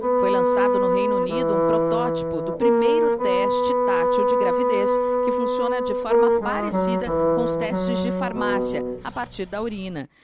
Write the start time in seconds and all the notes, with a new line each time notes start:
0.00 B3
1.28 E3
2.59 A#3
3.17 B3
6.08 A#3
6.40 G#3
6.71 F#3
7.05 E3
7.69 F#3
8.32 B2